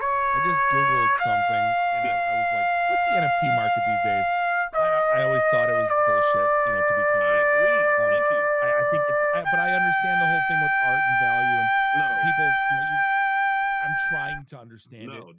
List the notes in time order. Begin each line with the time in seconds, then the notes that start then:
0.00 C#5
1.19 F5
4.73 D#5
5.89 D5
9.43 G5